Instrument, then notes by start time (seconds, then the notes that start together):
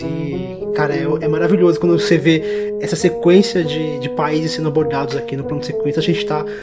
tuba
0.00 E3
0.31 F#3
0.60 G#3
0.90 E3
1.21 A3
1.82 G#3
2.10 F#3
2.37 G#3
2.99 A#3
3.60 B3
4.80 A#3
5.42 B3
5.71 A3
5.98 G#3